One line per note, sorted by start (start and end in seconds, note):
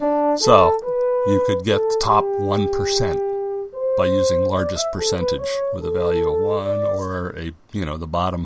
0.00 0.40 D4
0.40 0.82 A4
0.82 1.65 B4
1.67 2.05 A4
2.05 3.70 G4
3.73 4.55 C5
4.56 4.76 D5
4.76 4.96 E5
4.97 5.18 A4
5.18 5.38 B4
5.38 5.79 C#5
5.80 6.62 A4
6.62 7.04 D5